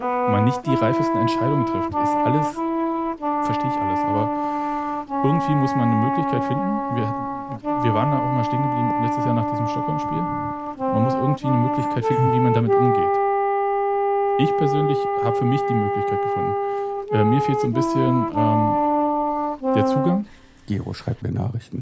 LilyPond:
\new Staff \with { instrumentName = "saxophone" } { \time 4/4 \tempo 4 = 95 b4 e'2 d'4 | e'4 d'2. | cis'1 | d'1~ |
d'4 c'4 d'4 a'4 | g'1~ | g'2. gis'4 | e'4 d'2 c'4 | }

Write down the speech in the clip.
und man nicht die reifesten Entscheidungen trifft, ist alles, verstehe ich alles, aber irgendwie muss man eine Möglichkeit finden. Wir, wir waren da auch mal stehen geblieben letztes Jahr nach diesem Stockholm-Spiel. Man muss irgendwie eine Möglichkeit finden, wie man damit umgeht. Ich persönlich habe für mich die Möglichkeit gefunden. Äh, mir fehlt so ein bisschen ähm, der Zugang. Gero schreibt mir Nachrichten.